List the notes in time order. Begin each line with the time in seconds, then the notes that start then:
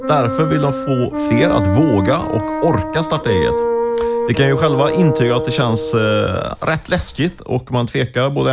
0.00 C4
1.11 D4
2.17 D#4
3.24 A#3
4.31 D#3